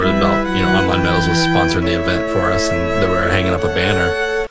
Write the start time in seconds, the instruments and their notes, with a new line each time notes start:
0.00 cello G3, viola E4, violin B4 E5
0.44 cello F#3, violin F#5
0.89 cello E3, violin G5
1.80 cello A3, violin C#5 E5
3.57 viola A4, violin F#5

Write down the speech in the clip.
her about you know Online Metals was sponsoring the event for us, and they were hanging up a banner.